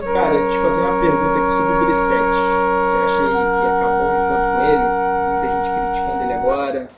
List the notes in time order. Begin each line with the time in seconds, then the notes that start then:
0.00 F#3 C#4 A#4 C#5
3.30 F#5